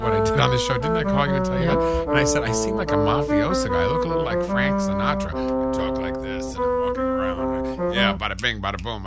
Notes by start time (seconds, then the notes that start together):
0.00 A3
0.39 B3
0.81 A3
1.03 G3
1.25 F#3
1.65 E3
2.05 D3
2.43 A2
2.85 D3
3.27 D4
3.48 C4
3.67 B3
4.06 E3
4.28 F3
4.47 G3
5.30 C3
6.55 B3
6.94 C4
7.35 C3
7.77 F3
7.94 G3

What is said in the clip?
what I did on the show. Didn't I call you and tell you Yeah. that? And I said I seem like a mafioso guy. I look a little like Frank Sinatra. I talk like this, and I'm walking around. yeah, bada bing, bada boom.